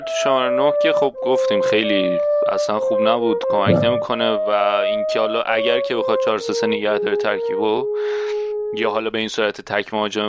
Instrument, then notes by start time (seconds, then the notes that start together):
horn
0.00 E5
0.42 D5
1.14 C5
1.81 D5
2.73 C5
3.18 A#4
3.39 C5
3.62 D5
4.09 D#5
5.45 C#5
5.90 C5
6.37 A#4
6.83 G#4
7.27 A#4
7.68 G#4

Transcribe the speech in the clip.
تو شماره نه که خب گفتیم خیلی اصلا خوب نبود کمک نمی‌کنه و اینکه حالا اگر که بخواد 4 3 نگه داره ترکیبو یا حالا به این صورت تک مهاجمه